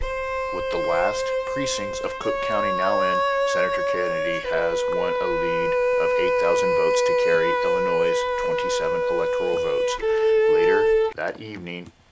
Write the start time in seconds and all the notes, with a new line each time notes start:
0.02 C5
2.22 C#5
4.44 B4
10.00 A4